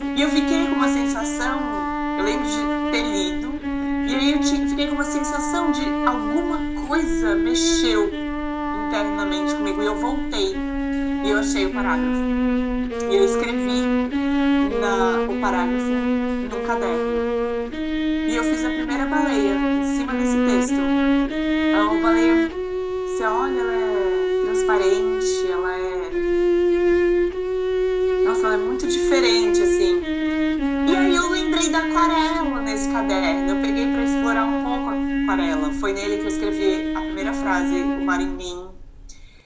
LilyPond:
\new Staff \with { instrumentName = "viola" } { \time 4/4 \tempo 4 = 50 cis'4 d'2 cis'4 | d'4.~ d'16 e'4 d'4~ d'16~ | d'8. cis'4 b4 ais8 b8 cis'16~ | cis'16 ais8 b4 ais4 dis'4 cis'16~ |
cis'8. b8 cis'8 dis'8 e'8 fis'4~ fis'16~ | fis'4.~ fis'16 f'4 fis'4~ fis'16 | f'4 dis'8 cis'8 dis'4 cis'4~ | cis'2 dis'4 cis'4 | }